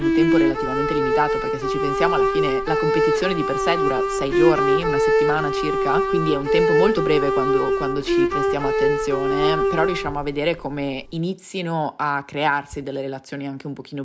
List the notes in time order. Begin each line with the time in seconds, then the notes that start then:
0.00 E4
0.54 A4
1.61 G4
2.66 A4
3.22 G4
4.31 F4
4.54 G4
4.82 A4
5.37 G4
6.45 A4
6.94 G4
8.07 F4
8.30 G4
8.59 A4
9.09 G4